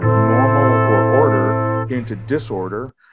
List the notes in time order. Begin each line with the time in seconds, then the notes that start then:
0.00 A2 C4 E4 A4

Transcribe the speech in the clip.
normal or order into disorder,